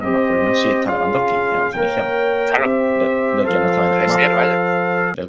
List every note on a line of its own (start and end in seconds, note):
0.00 0.88 C4
0.00 0.87 G4
0.00 0.87 C5
0.00 0.86 D#5
0.87 1.74 C#4
0.87 1.72 F4
0.87 1.73 G#4
0.87 1.72 F5
1.72 2.61 A#3
1.72 2.58 A#4
1.72 2.58 C#5
1.72 2.58 G5
2.58 3.47 C4
2.58 3.44 G4
2.58 5.14 C5
2.58 3.46 E5
3.44 5.14 F3
3.44 5.14 A4
3.44 5.14 F5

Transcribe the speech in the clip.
el masculino, sí está Lewandowski, en el once inicial. Claro, de- del que no estaba Benzema. ser, vaya. Del